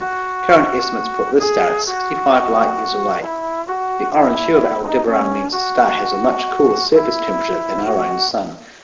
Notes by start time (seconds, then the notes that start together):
0.00 F#4
1.39 G#4
1.86 F#4
3.23 E4
3.67 F#4
4.13 E4
4.87 D#4
5.06 C#4
5.52 F#4
6.95 E4
7.86 F#4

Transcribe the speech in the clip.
Current estimates put this star at 65 light years away. The orange hue of Aldebaran means the star has a much cooler surface temperature than our own Sun.